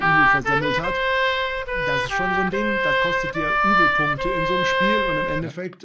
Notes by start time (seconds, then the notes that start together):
0.00 G4
0.45 A4
0.60 B4
0.82 C5
1.67 B4
2.09 G4
2.52 C5
3.33 D5
4.17 C5